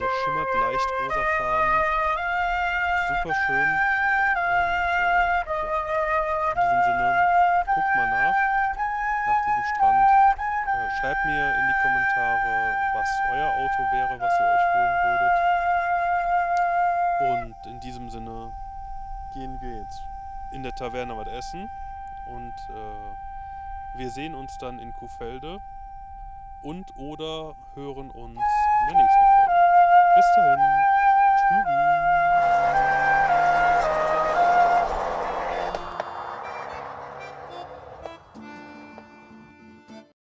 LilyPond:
\new Staff \with { instrumentName = "flute" } { \time 4/4 \tempo 4 = 55 c''4 dis''4 f''4 g''4 | f''4 dis''4 f''4 g''4 | gis''4 g''8 gis''16 g''2~ g''16~ | g''4 f''2. |
g''1~ | g''1~ | g''2 gis''8 g''8 f''4 | g''4 f''4 g''8 f''8 dis''8 f''8 | }